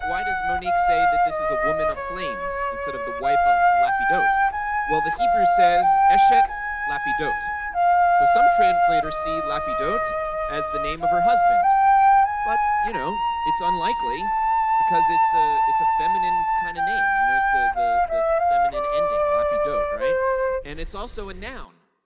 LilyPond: \new Staff \with { instrumentName = "flute" } { \time 4/4 \tempo 4 = 93 fis''4 f''4 dis''4 cis''4~ | cis''4 f''4 g''4 gis''4 | f''4 g''4 gis''2 | f''2 dis''2~ |
dis''4 f''4 g''4 gis''4 | ais''2 a''2~ | a''2 g''4. f''8 | e''8 f''8 d''2 c''4 | }